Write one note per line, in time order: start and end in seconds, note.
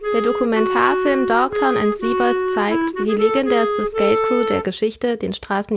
0.00 0.49 G#4
0.51 1.48 F#4
1.48 1.97 G#4
1.99 2.67 F#4
2.67 2.91 E4
2.93 3.05 F#4
3.06 3.17 G#4
3.17 3.41 A4
3.42 3.91 G#4
3.92 4.65 A4